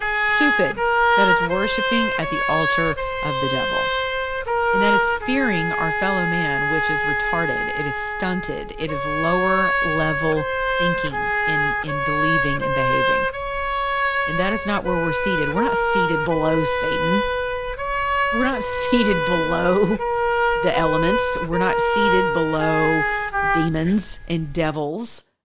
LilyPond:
\new Staff \with { instrumentName = "oboe" } { \time 4/4 \tempo 4 = 81 gis'4 ais'4 c''4 cis''4 | c''2 ais'4 gis'4~ | gis'1 | cis''2 c''4 gis'4 |
cis''4 c''4 cis''2 | b'4 ais'4 b'2 | cis''4 b'2 ais'4 | b'4 ais'4. gis'4 g'8 | }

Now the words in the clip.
Stupid. That is worshiping at the altar of the devil. And that is fearing our fellow man, which is retarded. It is stunted. It is lower level thinking in, in believing and behaving. And that is not where we're seated. We're not seated below Satan. We're not seated below the elements. We're not seated below demons and devils.